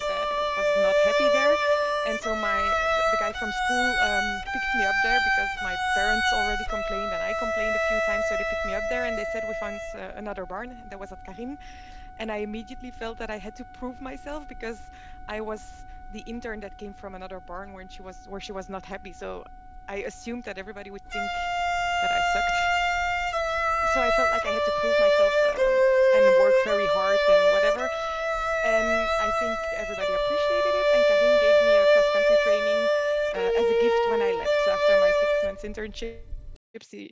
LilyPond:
\new Staff \with { instrumentName = "violin" } { \time 4/4 \tempo 4 = 54 d''2 e''4 fis''4 | g''4 fis''4 e''2~ | e''4 fis''2.~ | fis''1~ |
fis''2. f''4~ | f''4 e''4 d''4 c''4 | d''4 e''2 d''4~ | d''2 ais'4 d''4 | }